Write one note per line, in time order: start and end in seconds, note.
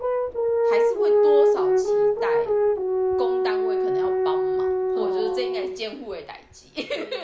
0.00 0.31 B4
0.34 0.95 A#4
0.95 1.55 G#4
1.55 1.84 F#4
1.84 2.15 G#4
2.16 2.46 A#4
2.46 2.76 G#4
2.76 5.82 F#4